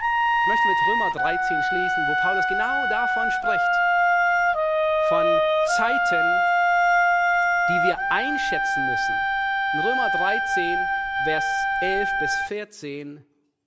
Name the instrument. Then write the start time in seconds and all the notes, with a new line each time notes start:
clarinet
0.00 A#5
1.16 F#5
3.42 F5
4.54 D#5
5.67 F5
7.96 G5